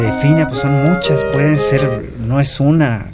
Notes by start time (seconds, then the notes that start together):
0.00 C4 D#4 D#5 F#5
0.51 C#4 G#4 C#5 F5
1.02 G3 A#4 D#5
1.53 G#3 G#4 C5
1.76 G4